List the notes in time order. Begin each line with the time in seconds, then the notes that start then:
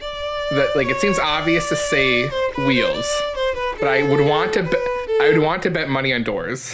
0.00 D5
0.83 C#5
1.26 D5
2.30 C5
2.54 B4
2.74 C5
2.93 D5
3.35 C5
3.54 B4
3.77 A4
4.65 B4
5.06 A4